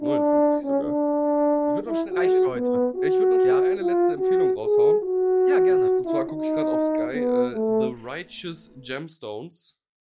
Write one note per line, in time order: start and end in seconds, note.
0.00 0.62 D4
0.62 0.81 C#4
0.81 1.86 D4
1.86 2.07 E4
2.10 2.52 F#4
2.53 2.94 B3
2.94 3.78 F#4
3.80 4.16 F4
4.16 4.58 F#4
4.62 5.01 G#4
5.01 6.05 F#4
6.05 6.26 E4
6.27 7.11 D#4
7.13 7.52 B3
7.52 7.94 A3